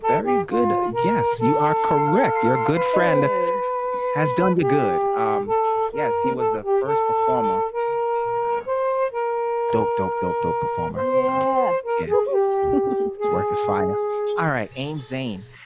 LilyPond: \new Staff \with { instrumentName = "saxophone" } { \time 4/4 \tempo 4 = 132 a'8 g'8 f'4 ais'4 a'4~ | a'2 b'2~ | b'2 g'2 | a'4 ais'4 a'8 g'8 a'4~ |
a'4 ais'2 c''4 | ais'1 | c''2 ais'8 gis'8 g'4~ | g'4 gis'2. | }